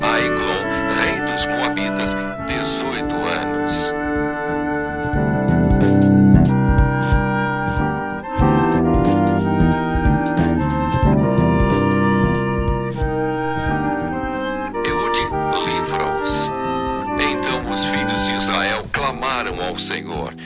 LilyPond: <<
  \new Staff \with { instrumentName = "flute" } { \time 4/4 \tempo 4 = 102 d''4 e''4 fis''4 e''4~ | e''4 fis''2.~ | fis''2. g''4~ | g''2 a''4 f''4 |
g''2 a''4 ais''4~ | ais''2 g''2~ | g''8 gis''8 ais''4 g''8 ais''8 g''8 a''8~ | a''2 g''2 | }
  \new Staff \with { instrumentName = "oboe" } { \time 4/4 a'2. b'4 | a'1~ | a'2. ais'4~ | ais'2 c''4 ais'4~ |
ais'2 c''4 d''4~ | d''2 ais'2 | c''4 d''4 ais'8 a'8 ais'4 | dis''4 d''8 c''8 b'2 | }
  \new Staff \with { instrumentName = "clarinet" } { \time 4/4 fis'4 e'4 d'2 | cis'4 d'2.~ | d'1~ | d'2 dis'4 f'4 |
dis'2. f'4~ | f'2 dis'2~ | dis'4 f'4 g'2~ | g'4 fis'4 d'2 | }
  \new Staff \with { instrumentName = "bassoon" } { \time 4/4 d'4 cis'4 d'4 g4 | a4 d2.~ | d2. g4~ | g2 c'4 d'4 |
dis'4 d'4 c'4 ais4~ | ais2 dis4 dis'8 d'8 | c'4 ais4 dis'4. d'8 | c'4 d'4 g2 | }
>>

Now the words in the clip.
a Eglon, rei dos Moabitas, dezoito anos. Os filhos de Israel clamaram ao Senhor,